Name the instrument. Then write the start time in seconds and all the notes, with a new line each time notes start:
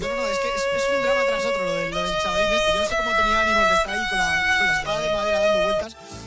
violin
0.01 C#5
1.91 D#5
2.90 E5
3.87 F#5
4.85 D#5